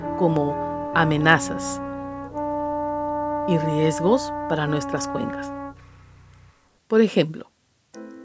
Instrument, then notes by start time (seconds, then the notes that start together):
trombone
0.00 D4
1.17 C#4
2.31 D4
4.60 C#4